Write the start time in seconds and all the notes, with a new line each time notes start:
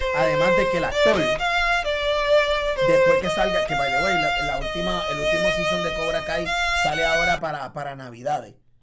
0.00 C5
0.91 D5
1.15 D#5
1.38 F5
1.84 D5
2.76 C5
3.23 D#5
3.68 F5
4.60 D#5
6.45 F5
6.92 F#5